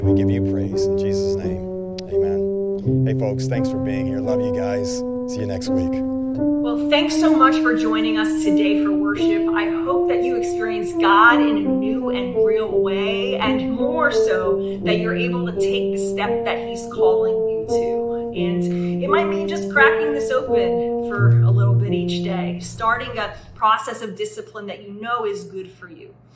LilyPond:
\new Staff \with { instrumentName = "tuba" } { \time 4/4 \tempo 4 = 85 g,4 g4 fis4 g4 | c4 c'4 b2 | c'4 d'4 dis'2 | d'4 e'4 f'4. e'8 |
d'8 c'8 b8 a8 g4 c'8 b8 | a8 g8 f4 g4 ais4 | a4 ais4 f4 g4 | a4 ais4 ais,4 f4 | }